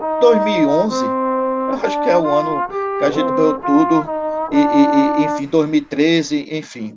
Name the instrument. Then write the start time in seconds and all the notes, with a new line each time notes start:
trombone
0.00 D#4
0.88 C4
1.79 D4
2.23 F4
2.69 G4
3.14 C4
3.62 F4
4.05 D#4
4.52 D4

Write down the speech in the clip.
2011, eu acho que é o ano que a gente ganhou tudo e, e, enfim, 2013, enfim.